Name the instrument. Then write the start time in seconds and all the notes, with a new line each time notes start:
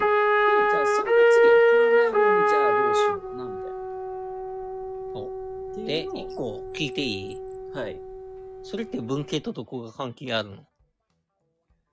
trombone
0.00 G#4
1.06 A#4
2.12 G#4
3.15 F#4